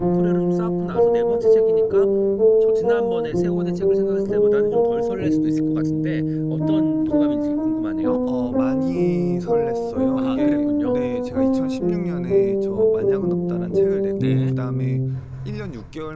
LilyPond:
\new Staff \with { instrumentName = "tuba" } { \time 4/4 \tempo 4 = 127 f2 ais4 a4 | g4 a4 ais4 f4 | g4 gis4 ais4 dis4~ | dis2 dis'4 d'4 |
dis'4 b4 c'4 f4 | ais4 c'4 d'4 b4 | c'4 f4 g4 a8 g8 | f4 g4 c2 | }